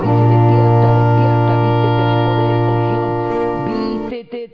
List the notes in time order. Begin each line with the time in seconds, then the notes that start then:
0.00 A#2 D4 F4 A#4
3.29 A#3
3.70 A3